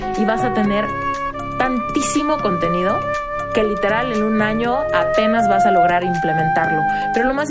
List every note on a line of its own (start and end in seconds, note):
0.00 0.65 F#4
0.65 1.32 C#5
1.32 4.66 D5
4.67 5.33 D#5
5.33 6.00 F5
6.01 7.35 G5